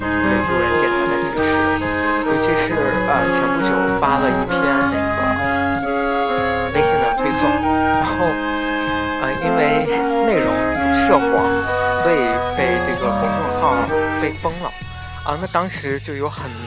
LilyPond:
<<
  \new Staff \with { instrumentName = "flute" } { \time 4/4 \tempo 4 = 134 c''2 ais'2 | c''4 ais'4 b'4 cis''4 | ais'4 gis'4 cis''4 dis''4 | f''2. g''4 |
gis''4 g''4 gis''2~ | gis''4 f''4 fis''8 f''8 dis''4 | f''4 fis''4 dis''2 | cis''2 b'4 ais'4 | }
  \new Staff \with { instrumentName = "oboe" } { \time 4/4 gis'2. g'4 | gis'4 g'4 gis'2 | fis'4 dis'4 f'4 gis'4~ | gis'4 cis''2. |
c''4 ais'4 c''2~ | c''2 ais'4. gis'8~ | gis'4 fis'2. | gis'4 dis'4. f'8 g'4 | }
  \new Staff \with { instrumentName = "clarinet" } { \time 4/4 dis'4 f'2 dis'4~ | dis'2. cis'4~ | cis'4 c'4 cis'4. c'8 | cis'4 gis'2 ais'4 |
dis'1~ | dis'4 c'4 cis'4 dis'4 | cis'2 b2~ | b4 ais4 b8 cis'8 dis'4 | }
  \new Staff \with { instrumentName = "bassoon" } { \time 4/4 gis8 g8 f8 dis8 cis4 dis4 | gis4 dis4 gis8 fis8 f4 | fis4 gis8 fis8 f8 cis8 gis4 | cis4 cis'4 c'4 ais4 |
c'8 d'8 dis'4 gis2~ | gis4 a4 ais4 c'4 | cis'4 ais4 b2 | f4 g4 gis4 dis4 | }
>>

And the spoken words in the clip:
对路人电台的支持，尤其是呃前不久发了一篇那个微信的推送，然后。呃，因为内容有涉黄，所以被这个公众号被封了。啊，那当时就有很